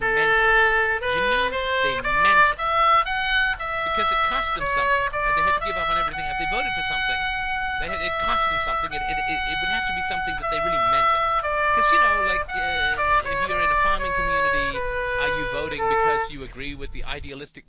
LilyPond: \new Staff \with { instrumentName = "oboe" } { \time 4/4 \tempo 4 = 118 a'2 b'4 c''4 | d''4 e''4 fis''4 e''4~ | e''4 cis''4 d''4 e''4 | fis''2.~ fis''8 e''8~ |
e''4. fis''2~ fis''8~ | fis''8 e''2 d''4.~ | d''8 fis''4 d''8 cis''8 d''4 cis''8~ | cis''4 b'2 a'4 | }